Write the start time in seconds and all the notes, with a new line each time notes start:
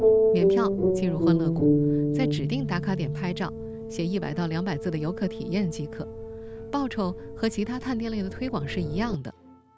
0.00 A3
0.39 G3
0.80 F#3
1.19 E3
1.58 D3
2.36 A3